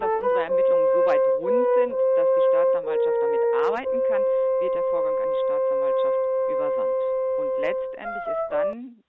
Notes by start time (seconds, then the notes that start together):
0.00 A4
0.21 B4
0.47 C5
1.42 B4
1.90 C5
2.83 A#4
3.82 C5
8.03 F5
8.26 E5
8.50 D5